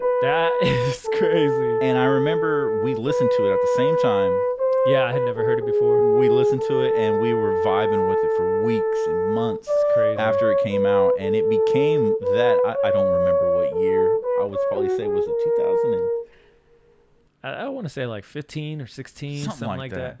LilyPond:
\new Staff \with { instrumentName = "horn" } { \time 4/4 \tempo 4 = 118 b'2 a'2~ | a'2 b'2~ | b'4 c''4 b'8 a'8 gis'4~ | gis'4 a'2.~ |
a'2. d''4 | cis''4 b'4 a'2 | b'4 cis''2 a'4 | b'8 cis''8 fis'8 gis'8 ais'2 | }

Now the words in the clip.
That is crazy. And I remember we listened to it at the same time. Yeah, I had never heard it before. We listened to it and we were vibing with it for weeks and months It's crazy. after it came out. And it became that. I, I don't remember what year. I would probably say, was it 2000 and I, I want to say like 15 or 16, something, like, that.